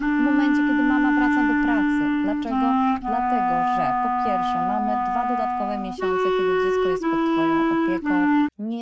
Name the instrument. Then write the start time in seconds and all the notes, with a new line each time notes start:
clarinet
0.00 D4
2.48 C4
3.01 B3
5.98 F#4
7.00 E4
8.01 D4